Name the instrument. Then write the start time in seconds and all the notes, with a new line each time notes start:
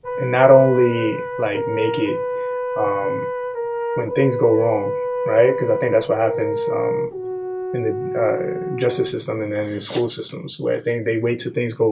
horn
0.03 B4
1.53 A#4
2.04 B4
3.54 A#4
4.07 B4
6.12 A#4
7.11 F#4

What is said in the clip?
and not only like make it um, when things go wrong, right? Because I think that's what happens um, in the uh, justice system and then in the school systems, where they they wait till things go